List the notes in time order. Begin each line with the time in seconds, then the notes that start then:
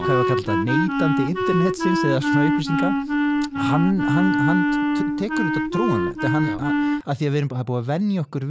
0.00 F#4
0.45 E4
0.66 D#4
0.86 C#4
1.32 F#4
1.76 E4
2.19 D4
2.62 C#4
3.05 D4
3.51 C#4
3.95 D4
5.26 D#4
5.69 F4
6.14 D#4
6.59 D4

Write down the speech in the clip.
hvað ég var að kalla það, neytandi internetsins eða svona upplýsinga hann, hann, hann tekur þetta trúanlegt hann, að, að því að við erum er búið að venja okkur